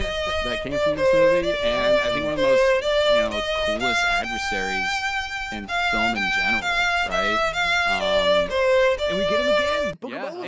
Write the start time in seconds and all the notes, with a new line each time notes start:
0.00 D#5
0.71 D5
0.97 C5
1.42 D5
2.36 C5
2.81 D5
3.31 D#5
3.80 F5
4.23 G5
5.68 F5
6.15 G5
6.61 F5
7.11 E5
7.53 F5
8.00 D5
8.50 C5
8.98 D5